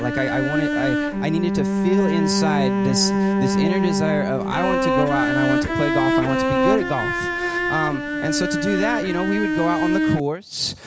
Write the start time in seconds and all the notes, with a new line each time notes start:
0.00 D4
1.12 G3
4.53 C4
5.07 D4
5.67 E4
6.25 C4
6.79 F4
7.91 D4
9.06 D#4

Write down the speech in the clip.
Like I, I wanted, I, I needed to feel inside this this inner desire of I want to go out and I want to play golf. I want to be good at golf. Um, and so to do that, you know, we would go out on the course.